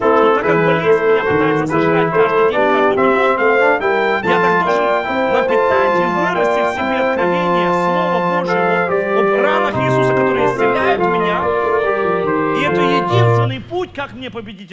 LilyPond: <<
  \new Staff \with { instrumentName = "trumpet" } { \time 4/4 \tempo 4 = 142 a'4 b'4 c''2 | b'4 c''4 d''4 e''4 | f''4 g''4 a''4 g''4~ | g''4 a''2 g''4~ |
g''4 a''2. | f''4 d''2 c''4~ | c''4 f''8 dis''8 f''8 dis''8 d''4~ | d''4 c''2 d''4 | }
  \new Staff \with { instrumentName = "horn" } { \time 4/4 e'4 gis'4 a'2 | gis'4 a'4 g'2 | c''4 ais'4 a'4 d''4 | c''2~ c''8 d''16 e''16 d''4 |
c''1~ | c''2 b'4 g'4~ | g'4 f'8 g'8 a'4 ais'4~ | ais'2 a'4 ais'4 | }
  \new Staff \with { instrumentName = "trombone" } { \time 4/4 c'4 e'2 fis'4 | e'2 d'4 c'4~ | c'8 d'8 e'4 f'2 | e'4 f'2. |
e'4 f'2. | a'4 g'4. f'8 dis'4~ | dis'8 d'8 c'4 f'2 | g'2 f'2 | }
  \new Staff \with { instrumentName = "tuba" } { \time 4/4 a4 e4 a4 dis4 | e4 a4 b4 c'4 | a4 g4 f4 ais4 | c'8 ais8 a8 g8 f4 ais4 |
c'4 f2.~ | f4 g2 c4 | c'8 ais8 a8 g8 f4 ais8 a8 | g8 f8 dis4 f4 ais,4 | }
>>